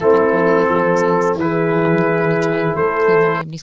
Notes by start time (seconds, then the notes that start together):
0.00 A3 C4 E4 A4
0.68 F3 A4
1.35 E3 E4 B4
1.41 G#4
2.75 A3 A4 C5